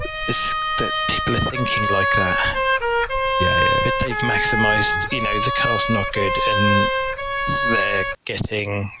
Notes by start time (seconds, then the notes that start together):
0.00 D#5
1.54 C#5
2.54 C5
2.80 A#4
3.09 C5
4.09 G#4
5.10 C#5
6.14 C5
7.16 C#5